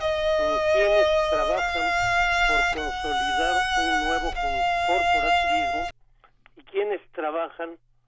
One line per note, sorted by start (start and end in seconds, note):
0.00 1.57 D#5
1.57 2.75 F5
2.76 4.34 F#5
4.35 5.91 F5